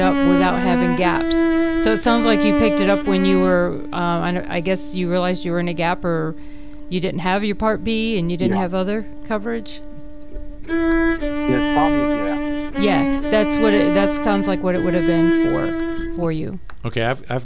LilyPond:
\new Staff \with { instrumentName = "viola" } { \time 4/4 \tempo 4 = 118 cis'4 b4 e'2 | d'2 cis'4 d'4~ | d'1~ | d'1~ |
d'1~ | d'4 e'4 d'2~ | d'4 cis'4 d'2~ | d'4 e'2. | }